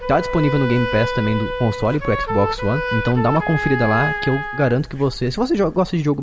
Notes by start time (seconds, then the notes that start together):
0.00 B4
2.00 C#5
2.26 A4
2.58 B4
3.15 A4
3.39 G#4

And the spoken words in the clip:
Tá disponível no Game Pass também do console pro Xbox One. Então dá uma conferida lá que eu garanto que você, se você gosta de jogo